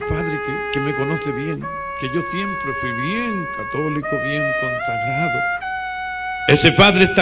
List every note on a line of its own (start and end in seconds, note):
0.00 1.59 G#4
1.62 4.02 C#5
4.02 4.79 D#5
4.79 5.59 F5
5.60 7.19 F#5